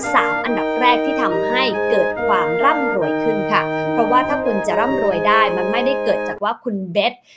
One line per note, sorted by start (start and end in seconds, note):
0.00 0.45 A#3
0.00 0.45 D4
0.00 1.69 A#4
0.00 0.44 F5
0.44 1.29 D#4
0.44 2.57 D#4
0.44 1.28 G5
1.30 1.70 G3
1.30 1.72 A#5
1.70 2.13 G#3
1.70 2.16 C5
1.70 2.15 G#5
2.16 3.00 A#3
2.16 4.24 A#4
2.16 3.00 F5
2.58 2.99 D4
2.99 3.84 D#3
2.99 6.37 D#4
2.99 4.44 G5
3.84 4.03 D#4
4.03 4.24 D4
4.24 4.44 C4
4.24 4.67 C5
4.44 4.64 A#3
4.44 4.65 G#5
4.64 4.85 G#3
4.64 5.10 C#5
4.70 5.11 A#5
4.89 5.10 G3
5.10 6.37 G#3
5.10 6.38 C5
5.10 6.37 G#5